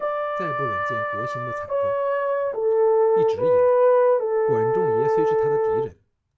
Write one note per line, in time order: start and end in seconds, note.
0.00 1.68 D5
1.69 2.53 C#5
2.54 3.37 A4
3.37 4.19 B4
4.19 5.88 A4